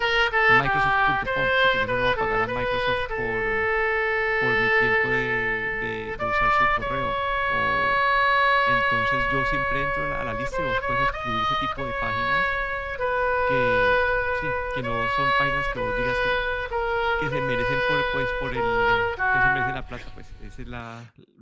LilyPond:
\new Staff \with { instrumentName = "oboe" } { \time 4/4 \tempo 4 = 97 ais'8 a'8 g'4 c''4 b'8 a'8 | b'4 a'2.~ | a'2 d''4 cis''4~ | cis''1~ |
cis''4 c''8 cis''8 dis''4 cis''4~ | cis''4 b'2. | cis''4. b'4. ais'4 | b'2 ais'4 fis'4 | }